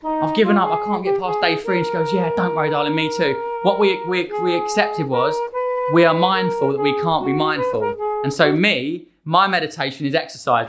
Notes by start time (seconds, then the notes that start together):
0.02 D#4
0.41 F4
0.61 G#4
1.01 G4
1.24 G#4
1.64 A#4
4.28 G#4
5.10 A#4
5.52 B4
6.32 A#4
6.73 G#4
7.17 F#4
7.55 B4
7.79 A#4
7.95 G#4
8.38 F#4